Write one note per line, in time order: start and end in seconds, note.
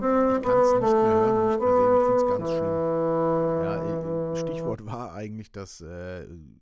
0.00 0.39 C4
0.43 0.80 B3
0.80 1.59 A3
1.59 2.38 B3
2.38 4.74 E3